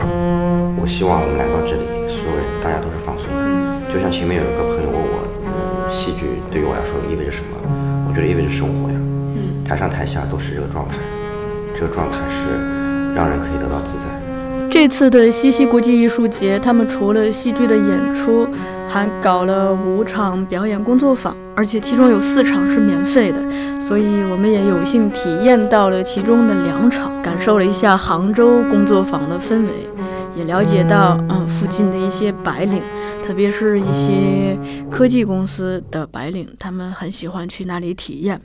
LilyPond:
\new Staff \with { instrumentName = "double bass" } { \time 4/4 \tempo 4 = 55 f4 ais4 gis4 cis'8 c'8 | ais8 gis8 fis4 gis4 cis4~ | cis2 gis4 cis'4~ | cis'4 c'4 ais4 c'4 |
cis'4 fis2. | cis'2 dis'8 cis'8 b4 | cis'4 fis4 cis'4 gis8 fis8 | e4 fis4 gis4 cis4 | }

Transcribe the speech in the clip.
我希望我们来到这里，所有人大家都是放松的。就像前面有一个朋友问我，嗯，戏剧对于我来说意味着什么？我觉得意味着生活呀。嗯，台上台下都是这个状态，这个状态是让人可以得到自在。这次的西溪国际艺术节，他们除了戏剧的演出，还搞了五场表演工作坊，而且其中有四场是免费的，所以我们也有幸体验到了其中的两场，感受了一下杭州工作坊的氛围。也了解到，嗯，附近的一些白领，特别是一些科技公司的白领，他们很喜欢去那里体验。